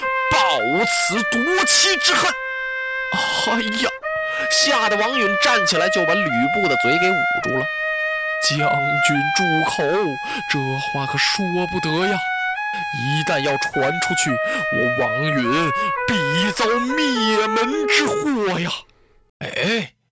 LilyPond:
\new Staff \with { instrumentName = "trumpet" } { \time 4/4 \tempo 4 = 105 c''4 f''4 d''2 | c''2. dis''4~ | dis''4 d''4 dis''4 f''4~ | f''4 dis''2 f''4 |
g''4 gis''2.~ | gis''4 fis''4 gis''2 | fis''4 dis''2 cis''4 | b'4 cis''8 b'8 a'4 gis'4 | }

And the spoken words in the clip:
报此夺妻之恨！哎呀，吓得王允站起来就把吕布的嘴给捂住了。将军住口，这话可说不得呀！一旦要传出去，我王允必遭灭门之祸呀！哎，